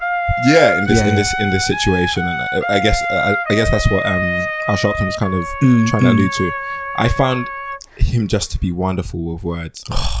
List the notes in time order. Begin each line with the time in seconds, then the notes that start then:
0.00 F5
0.86 F#5
1.71 G#5
2.15 F#5
2.61 F5
3.45 D#5
5.21 C#5